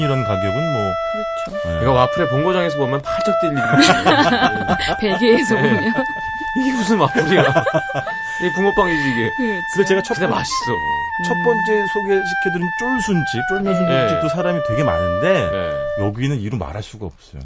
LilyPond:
\new Staff \with { instrumentName = "clarinet" } { \time 4/4 \tempo 4 = 119 e''2. d''4~ | d''2 e''4 f''4 | g''2 a''2~ | a''2 g''2 |
a''1 | g''8 a''16 c'''16 ais''4 a''2 | g''4 a''4 g''8 fis''8 e''4~ | e''8 d''2.~ d''8 | }